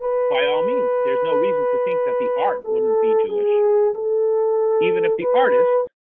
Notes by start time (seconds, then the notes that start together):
0.00 B4
2.64 A4
3.28 G#4
3.94 A4
5.21 B4